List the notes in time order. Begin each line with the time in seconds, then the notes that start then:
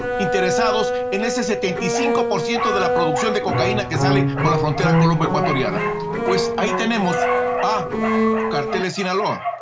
0.00 B3
1.78 A#3
2.61 B3
3.51 B2
3.95 C#3
4.42 D#3
4.80 E3
5.27 F#3
5.70 G#3
6.16 A#3
6.60 F#3
7.03 B3
7.93 A3